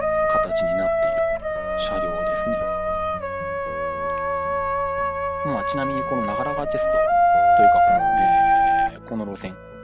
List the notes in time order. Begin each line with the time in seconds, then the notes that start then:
0.00 D#5
0.48 E5
1.40 D#5
3.20 C#5
6.62 D#5
7.07 F5
7.98 G5